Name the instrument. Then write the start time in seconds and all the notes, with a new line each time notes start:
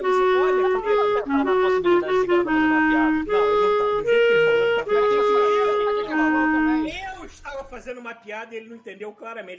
clarinet
0.00 F#4
0.82 G#4
1.25 C#4
1.43 F#4
1.82 F4
2.04 F#4
2.25 F4
2.44 D#4
3.25 G#4
4.04 A#4
4.86 G#4
6.07 D#4